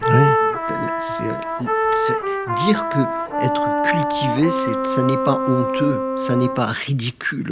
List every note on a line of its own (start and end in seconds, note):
0.01 0.54 A4
0.54 1.64 E4
1.66 2.21 A4
2.22 2.48 G4
2.48 2.74 F4
2.74 3.30 E4
3.30 4.40 D4
4.42 6.60 C4